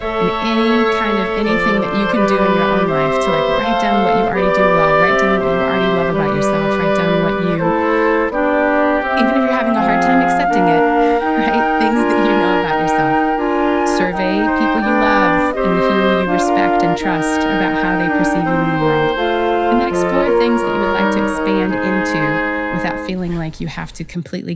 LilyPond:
<<
  \new Staff \with { instrumentName = "flute" } { \time 4/4 \tempo 4 = 83 e''2 d''2 | e''4 f''4 d''4 e''4~ | e''8 d''2 c''4 d''8~ | d''8 e''4 f''2 g''8~ |
g''8 gis''4 g''4 gis''4 g''8~ | g''4. dis''4 f''4 g''8~ | g''2~ g''8 f''4 dis''8 | cis''2 c''2 | }
  \new Staff \with { instrumentName = "oboe" } { \time 4/4 cis''2 d''8 c''8 b'4 | c''2 d''4. c''8~ | c''8 b'2 a'4 g'8~ | g'4. gis'4 ais'4.~ |
ais'1 | c''8 d''4 c''4~ c''16 ais'4~ ais'16~ | ais'4. c''2 a'8 | ais'2 gis'2 | }
  \new Staff \with { instrumentName = "clarinet" } { \time 4/4 a'2. g'4~ | g'4 a'4 g'2~ | g'2~ g'8 e'4 d'8~ | d'8 c'2 d'4 dis'8~ |
dis'8 f'4 dis'4 f'4 dis'8~ | dis'8 d'4 g'4 f'4 dis'8~ | dis'2~ dis'8 f'4.~ | f'4 dis'2. | }
  \new Staff \with { instrumentName = "bassoon" } { \time 4/4 a2 f4 g4 | c'8 b8 a4 b4 c'8 c8~ | c8 g2 a4 b8~ | b8 c'4 f4 ais4 dis'8~ |
dis'8 d'4 dis'4 d'4 dis'8~ | dis'8 b4 c'4 d'4 dis'8~ | dis'4 d'8 c'8 ais8 a4 f8 | ais8 gis8 g8 dis8 gis2 | }
>>